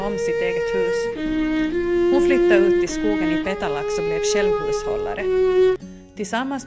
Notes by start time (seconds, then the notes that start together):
0.00 A#4
1.15 D#4
1.72 F4
2.88 D#4
3.44 G#4
5.19 F#4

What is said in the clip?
om sitt eget hus. Hon flyttade ut till skogen i Petalax och blev självhushållare. Tillsammans